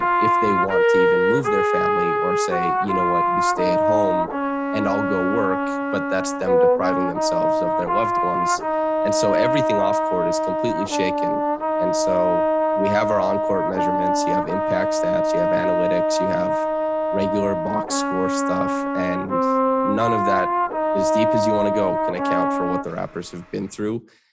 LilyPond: \new Staff \with { instrumentName = "trombone" } { \time 4/4 \tempo 4 = 84 f'4 ais'4 gis'4. fis'8 | f'4 dis'4 cis'2~ | cis'4 b8 cis'8 dis'4 f'4 | dis'2.~ dis'16 d'8.~ |
d'16 dis'2. d'8.~ | d'16 dis'2.~ dis'8.~ | dis'4 cis'2 c'4 | f'4 dis'2 cis'4 | }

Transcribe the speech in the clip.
if they want to even move their family or say you know what? You stay at home and i'll go work but that's them depriving themselves of their loved ones. And so everything off court is completely shaken. And so we have our on court measurements. You have impact stats. You have analytics. You have regular box score stuff. And none of that as deep as you want to go can account for what the raptors have been through